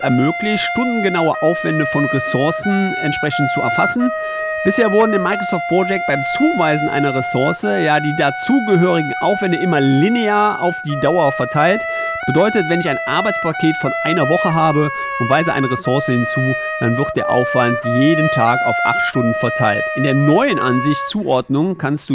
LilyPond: \new Staff \with { instrumentName = "trumpet" } { \time 4/4 \tempo 4 = 91 f''2 dis''2 | fis''4 f''4 dis''2 | f''2.~ f''8 fis''8~ | fis''1~ |
fis''8 dis''4 e''4 fis''4 e''8~ | e''8 fis''8 e''8 dis''8 cis''2 | dis''2 d''4 dis''4 | f''4 dis''2 cis''4 | }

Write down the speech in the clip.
ermöglicht, stundengenaue Aufwände von Ressourcen entsprechend zu erfassen. Bisher wurden im Microsoft Project beim Zuweisen einer Ressource ja die dazugehörigen Aufwände immer linear auf die Dauer verteilt. Bedeutet, wenn ich ein Arbeitspaket von einer Woche habe und weise eine Ressource hinzu, dann wird der Aufwand jeden Tag auf acht Stunden verteilt. In der neuen Ansicht Zuordnung kannst du